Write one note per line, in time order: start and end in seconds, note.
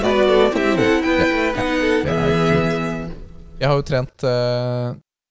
0.00 0.51 B3
0.00 0.51 F#4
0.00 0.27 B4
0.00 0.54 D5
0.27 0.52 A4
0.51 1.02 C4
0.51 1.53 E4
0.51 0.77 G4
0.51 0.77 E5
0.77 1.02 A4
0.77 1.02 F#5
1.02 1.30 B3
1.02 1.79 B4
1.02 1.53 G5
1.31 1.54 A3
1.54 2.04 B3
1.54 2.05 D#4
1.54 2.06 F#5
1.81 2.05 A4
2.05 3.09 E3
2.05 3.07 B3
2.05 3.07 G#4
2.05 3.08 E5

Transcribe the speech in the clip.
Der har jeg fått noe. Det er good. Jeg har jo trent eh,